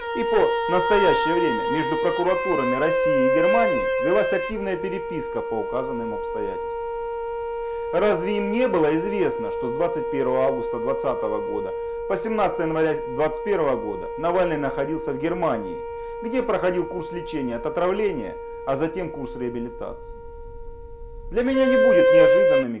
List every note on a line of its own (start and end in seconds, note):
0.00 2.26 A#4
2.26 4.53 C5
4.53 21.51 A#4
21.52 22.64 C5